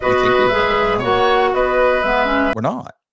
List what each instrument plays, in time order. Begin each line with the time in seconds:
0.00 bassoon B3, clarinet F#4, oboe B4, flute D#5
0.47 bassoon G#3, clarinet G#4, flute E5
0.98 bassoon A#3, clarinet F#4, oboe C#5, flute F#5
1.53 bassoon B3, oboe B4, flute D#5
2.02 bassoon G#3, clarinet B3, flute E5
2.25 clarinet C#4